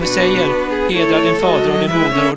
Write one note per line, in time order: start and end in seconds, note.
0.00 0.45 B2
0.00 0.92 D4
0.00 0.69 F#4
0.00 0.93 B4
0.45 0.92 B3
0.69 0.92 G#4
0.92 1.41 A3
0.92 1.39 E4
0.92 1.86 A4
0.92 1.40 C#5
1.41 1.65 G#3
1.41 1.88 F#4
1.41 1.86 D#5
1.65 1.89 F#3
1.86 2.12 G#3
1.86 2.12 E4
1.86 2.10 B4
1.86 2.32 E5
2.10 2.32 A#3
2.10 2.32 C#4
2.10 2.32 C#5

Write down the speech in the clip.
vi säger Hedra din fader och din moder och